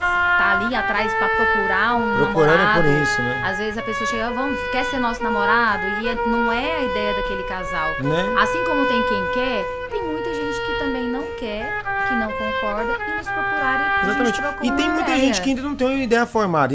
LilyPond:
\new Staff \with { instrumentName = "oboe" } { \time 4/4 \tempo 4 = 127 f'4. g'8 a'2 | ais'4 gis'2. | cis''4 b'2 ais'4 | gis'8. b'16 ais'4 b'2 |
cis''4 b'2.~ | b'4 ais'2.~ | ais'8 gis'8 g'4 c''4 ais'8 gis'8 | g'2. f'4 | }